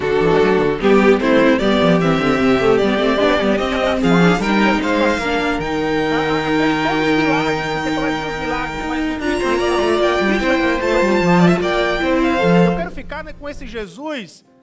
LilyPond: <<
  \new Staff \with { instrumentName = "violin" } { \time 4/4 \tempo 4 = 150 a'2 g'4 c''4 | d''4 e''2 d''4~ | d''4 dis''4 f''4 g''4 | f''2 g''2~ |
g''1~ | g''2. ais''4~ | ais''4 g''2 a''4~ | a''4 g''4. f''4. | }
  \new Staff \with { instrumentName = "violin" } { \time 4/4 fis'2 g'4 e'4 | g'1~ | g'2 gis'4 ais'4 | c''4 ais'2.~ |
ais'1~ | ais'2.~ ais'8 c''8 | d''2 c''2~ | c''8 d''16 e''16 d''4 c''2 | }
  \new Staff \with { instrumentName = "viola" } { \time 4/4 d'2 b4 c'4 | b4 c'4. a8 b8 c'8 | d'8 b8 c'4. d'8 dis'4~ | dis'4 d'4 dis'2~ |
dis'1~ | dis'2. f'4~ | f'2 e'4 f'4~ | f'2 e'4 a'4 | }
  \new Staff \with { instrumentName = "cello" } { \time 4/4 d8 e8 fis8 d8 g4 a4 | g8 f8 e8 d8 c4 g8 a8 | b8 g8 c'4 f4 g4 | gis4 ais4 dis2~ |
dis1~ | dis2 dis'4 d'8 c'8 | ais8 a8 ais8 g8 c'8 ais8 a8 g8 | f4 ais4 c'4 f4 | }
>>